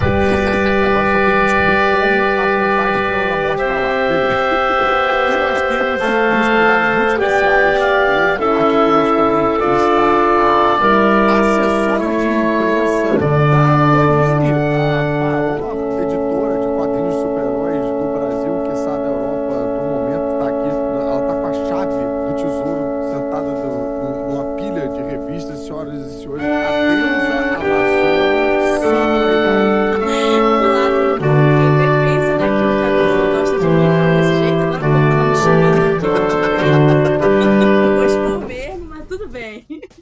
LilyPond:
<<
  \new Staff \with { instrumentName = "oboe" } { \time 4/4 \tempo 4 = 50 d''2. e''4~ | e''4 f''4 g''8 f''8 e''4 | d''2 cis''4 d''4 | fis''4 e''2.~ |
e''1~ | e''2 fis''4 g''4 | fis''4 e''4 d''4 b'4 | c''4 d''4 c''4 b'4 | }
  \new Staff \with { instrumentName = "clarinet" } { \time 4/4 b'2. c''4~ | c''2 d''4 a'4~ | a'4 ais'4 a'2~ | a'1~ |
a'1~ | a'2. g'4 | a'4. g'8 fis'4 g'4~ | g'4 fis'8 g'8 a'8 fis'8 g'4 | }
  \new Staff \with { instrumentName = "horn" } { \time 4/4 g'1~ | g'4 a'4 g'4 e'4 | f'4 e'2 d'4~ | d'4 cis'2.~ |
cis'1~ | cis'2 d'8 cis'8 d'4~ | d'4 cis'4 d'2 | e'4 a4 d'2 | }
  \new Staff \with { instrumentName = "double bass" } { \time 4/4 g2. c'4 | b4 a4 b4 cis'4 | d'4 g4 a4 d4~ | d4 a2.~ |
a1~ | a2 d'4 b4 | a8 g8 a4 d4 g8 fis8 | e4 d8 e8 fis8 d8 g4 | }
>>